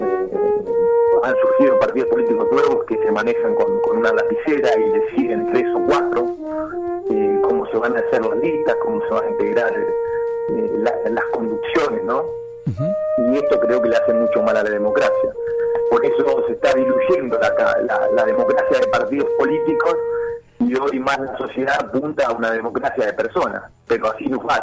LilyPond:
\new Staff \with { instrumentName = "horn" } { \time 4/4 \tempo 4 = 94 fis'8 gis'8 ais'4 c''4 ais'4~ | ais'8 a'8 ais'2 a'4 | f'2 dis'8 f'8 g'4 | ais'1~ |
ais'1 | dis''4 d''2 c''4 | ais'2 c''4 d''4 | c''2 ais'2 | }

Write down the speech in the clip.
eh, han surgido partidos políticos nuevos que se manejan con, con una lapicera y deciden tres o cuatro eh, cómo se van a hacer las listas, cómo se van a integrar eh, la- las conducciones, ¿no? y esto creo que le hace mucho mal a la democracia. Por eso se está diluyendo la, la- la democracia de partidos políticos y hoy más la sociedad apunta a una democracia de personas, pero así nos va